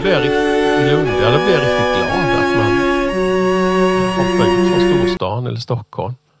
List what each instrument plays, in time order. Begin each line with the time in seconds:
0.00 cello D4, viola F#4, violin A4 F#5
1.04 cello B3, violin D5 G#5
2.07 cello C#4, viola F4, violin C#5
3.08 cello F#3, viola F#4, violin A#5
4.15 viola F4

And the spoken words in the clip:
blev jag, rikt- I Lund, ja, då blev jag riktigt glad att man hoppar ut från storstan eller Stockholm.